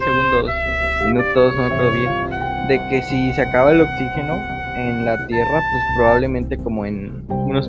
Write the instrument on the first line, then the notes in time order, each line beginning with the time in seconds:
trumpet
0.00 C5
0.47 E5
1.18 D5
1.36 C#5
2.30 F#5
5.31 A5